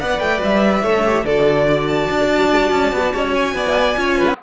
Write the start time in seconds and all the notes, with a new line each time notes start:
0.00 B3 B4 D5 F#5
0.19 A3 G5
0.43 G3 E5
0.82 A3 A4 C#5
1.04 G4
1.25 D3 F#4 A4 D5
1.66 D5
1.87 A5
2.10 D4
2.71 C#4
2.92 B3
3.12 C#4 C#5
3.33 G#5
3.54 B3 D5
3.95 C#4 F4 C#5
4.17 B4